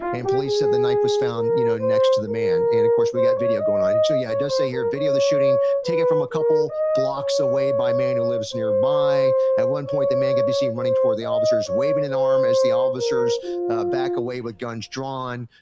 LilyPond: \new Staff \with { instrumentName = "horn" } { \time 4/4 \tempo 4 = 134 f'8 g'8 gis'2 ais'4 | c''4 ais'2 c''8 cis''8 | dis''4. cis''8 c''8 ais'8 cis''4~ | cis''4 b'4 ais'4 dis''4 |
cis''2. c''4~ | c''2 cis''2 | c''4 dis''4 cis''4 c''4~ | c''4 ais'4 f'2 | }